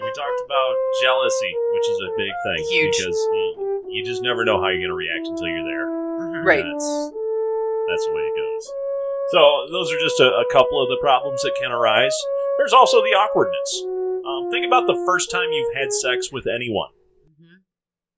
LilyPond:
\new Staff \with { instrumentName = "horn" } { \time 4/4 \tempo 4 = 118 c''8 b'8 c''2 ais'4 | a'8 f''8 ais'4 a'4 g'8 fis'8~ | fis'2 e'2~ | e'4 d'4 a'2~ |
a'4 cis''2 b'4~ | b'2 cis''4 dis''4 | cis''4 c''4 cis''4 fis'4 | f'2 ais'4 gis'8 fis'8 | }